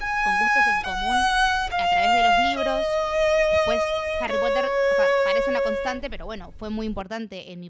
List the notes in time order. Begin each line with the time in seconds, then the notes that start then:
0.00 G#5
0.83 F#5
1.71 F5
2.56 D#5
4.28 C#5